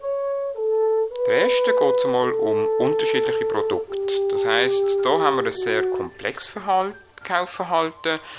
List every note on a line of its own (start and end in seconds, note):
0.00 0.55 C#5
0.55 1.10 A4
1.10 2.20 B4
2.20 3.87 A4
3.88 5.54 G4
5.54 6.10 F#4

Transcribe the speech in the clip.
Der erste geht einmal um unterschiedliche Produkte. Das heißt, hier haben wir ein sehr komplexes Verhalten, Kaufverhalten.